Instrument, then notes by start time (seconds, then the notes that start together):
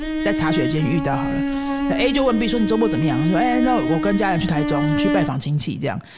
viola
0.00 D#4
0.78 C#4
2.25 D#4
4.54 D4